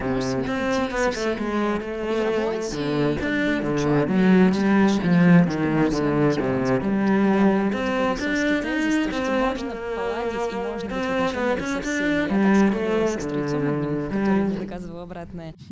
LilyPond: \new Staff \with { instrumentName = "cello" } { \time 4/4 \tempo 4 = 132 c4 c'4 b8 a8 gis4 | a2 d4 d'4 | d4 fis4 g4 f4 | dis4 d4 c4 g4~ |
g4 c'4 d'4 dis'4 | c'4 ais2. | c'4 b8 cis'8 d'4 g4 | a4 d2 g4 | }